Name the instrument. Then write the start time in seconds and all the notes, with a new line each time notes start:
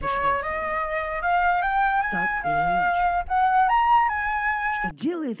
flute
0.01 C#5
0.42 D#5
1.21 F5
1.61 G5
2.01 G#5
2.42 F5
3.27 F#5
3.68 A#5
4.08 G#5